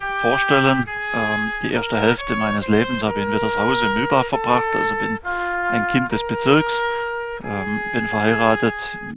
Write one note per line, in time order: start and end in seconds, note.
0.00 0.86 G4
0.86 1.73 G#4
1.74 2.17 A#4
2.17 2.60 C#5
2.61 3.04 C5
3.06 4.32 A#4
4.32 5.19 A4
5.23 6.10 F4
6.10 7.40 A#4
7.42 9.14 G#4